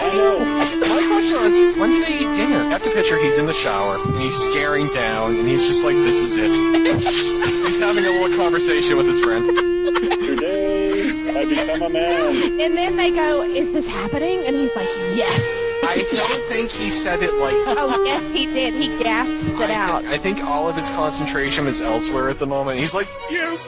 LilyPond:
\new Staff \with { instrumentName = "viola" } { \time 4/4 \tempo 4 = 86 g'8 d'8 e'4 f'8 e'8 d'4 | a'4 g'2~ g'8 f'8~ | f'4 e'4 f'2~ | f'2. dis'4~ |
dis'4 f'2. | ais'1 | dis'8 gis'4 g'8 dis'2~ | dis'4 cis'2 dis'4 | }